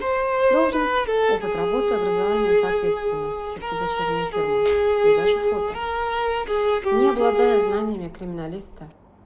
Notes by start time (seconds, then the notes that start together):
0.00 C5
0.72 B4
1.06 A4
1.40 G#4
3.60 A#4
4.31 G#4
5.74 A#4
6.46 G#4
6.83 G4
7.19 G#4